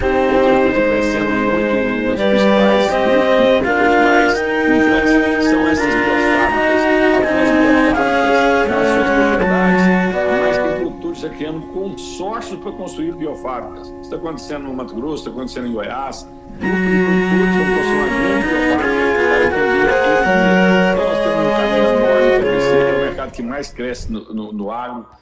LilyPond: <<
  \new Staff \with { instrumentName = "clarinet" } { \time 4/4 \tempo 4 = 83 c''2. d''4 | dis''4 f''4 g''4. gis''8 | ais''2 gis''4 f''4 | fis''4 a''4 gis''2~ |
gis''1~ | gis''2. ais''4~ | ais''2 gis''4 fis''4~ | fis''4 dis''2 cis''4 | }
  \new Staff \with { instrumentName = "horn" } { \time 4/4 g'4 c''2 b'4 | c''4 ais'2.~ | ais'4 dis''2 cis''4~ | cis''2 d''4 cis''4~ |
cis''1~ | cis''1~ | cis''2 gis'4 ais'8 c''8 | cis''2 c''4 gis'4 | }
  \new Staff \with { instrumentName = "cello" } { \time 4/4 dis'2. g'4~ | g'4 f'4 dis'2 | f'4 fis'4 dis'4 gis'4 | cis'4 fis'2 f'4~ |
f'1~ | f'2. fis'4~ | fis'4 cis'8 dis'8 f'4 fis'8 gis'8 | ais'4 gis'4. fis'8 f'4 | }
  \new Staff \with { instrumentName = "cello" } { \time 4/4 c'4 gis2 g4 | c'4 d'4 dis'2 | d'4 dis'4 c'4 cis'4 | a8 gis8 fis4 b4 cis'4~ |
cis'1~ | cis'2. fis4~ | fis8 gis8 ais8 b8 cis'8 b8 ais4 | fis4 gis2 cis4 | }
>>